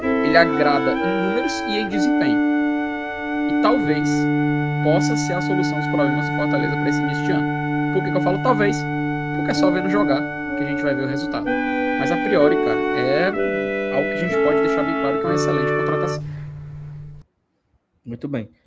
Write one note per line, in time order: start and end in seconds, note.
0.00 0.97 C4
0.00 1.90 E4
0.00 0.97 A4
0.00 0.49 E5
0.52 0.95 F#5
0.95 1.90 C#4
0.95 1.44 A#4
0.95 1.90 G5
1.44 11.44 A4
1.90 3.81 D4
1.90 14.29 D4
1.90 11.43 F#5
3.83 9.54 D3
9.54 10.46 D4
10.46 11.41 C#4
11.44 12.38 B3
11.44 12.38 B4
11.44 12.38 G5
12.38 13.32 A3
12.38 13.34 F#4
12.38 13.33 F#5
13.32 14.27 G3
13.32 14.29 B4
13.32 15.23 E5
14.29 15.23 A3
14.29 15.23 C#4
14.29 16.19 A4
15.23 16.19 D3
15.23 16.18 F#4
15.23 16.22 D5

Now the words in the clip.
ele agrada em números e em desempenho. E talvez possa ser a solução dos problemas do Fortaleza para esse início de ano. Por que, que eu falo talvez? Porque é só vendo jogar que a gente vai ver o resultado. Mas a priori, cara, é algo que a gente pode deixar bem claro que é uma excelente contratação. Muito bem.